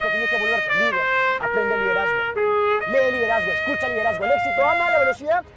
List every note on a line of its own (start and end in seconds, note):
0.00 0.69 D#5
0.69 0.92 D5
0.92 1.39 C5
1.42 2.35 A#4
2.36 2.80 G#4
2.80 4.21 D#5
4.21 5.15 F5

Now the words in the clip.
que tienes que volverte? Líder. Aprende liderazgo. Lee liderazgo, escucha liderazgo. El éxito ama la velocidad,